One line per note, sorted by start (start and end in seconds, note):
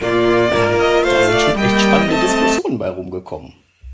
0.00 0.51 A#2
0.00 0.50 A#3
0.00 0.51 F4
0.00 0.79 D5
0.50 1.02 A#3
0.50 1.54 F4
0.50 1.03 A#4
0.79 1.03 D#5
1.02 1.54 A3
1.02 1.29 C5
1.02 1.55 F5
1.31 1.56 D5
1.55 2.07 G3
1.55 2.06 A#3
1.55 2.59 D#5
1.55 2.08 G5
2.06 2.59 A3
2.06 2.58 C4
2.06 2.59 A5